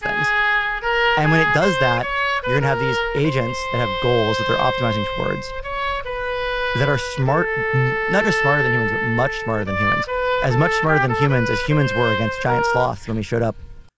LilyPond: \new Staff \with { instrumentName = "oboe" } { \time 4/4 \tempo 4 = 149 gis'2 ais'4 gis'4 | c''4 cis''4 b'8 ais'4. | c''1~ | c''2 cis''4 b'4~ |
b'2 a'2~ | a'1 | d''4 b'4 a'4 g'8 a'8 | b'4 c''2 ais'4 | }